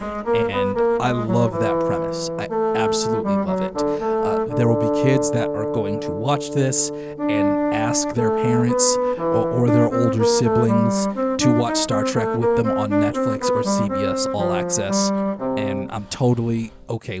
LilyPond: \new Staff \with { instrumentName = "bassoon" } { \time 4/4 \tempo 4 = 121 gis8 ais8 b8 ais8 gis8 fis8 e4~ | e4 a4. g8 fis8 d8 | a4 d2.~ | d2~ d8 d'4.~ |
d'8 a4 b4 e4 d'8 | c'8 ais8 a8 g4 c'8 d'8 dis'8 | c'8 a8 ais8 c'8 d'8 c'8 b8 g8 | c'4 f4 g4 c4 | }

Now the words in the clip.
And I love that premise. I absolutely love it. Uh, there will be kids that are going to watch this and ask their parents or, or, their older siblings to watch Star Trek with them on Netflix or CBS All Access. And I'm totally okay